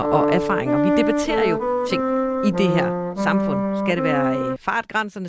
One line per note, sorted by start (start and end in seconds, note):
0.00 0.62 D3
0.64 1.27 D4
1.27 1.58 A3
1.58 1.89 B3
1.89 2.51 C4
2.51 3.15 F3
3.15 3.94 G3
3.94 4.56 C4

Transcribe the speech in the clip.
og erfaringer. Vi debatterer jo ting i det her samfund. Skal det være øh, fartgrænserne?